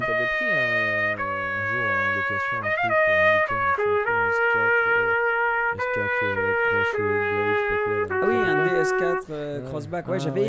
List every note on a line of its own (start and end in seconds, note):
0.00 1.15 D#5
1.17 2.61 C#5
2.62 2.76 D#5
2.76 2.89 F5
2.89 3.46 D#5
3.47 3.76 C#5
3.78 4.05 G#4
4.05 5.78 A#4
5.78 6.35 B4
6.35 6.93 A#4
6.93 8.08 G#4
8.10 9.25 F#4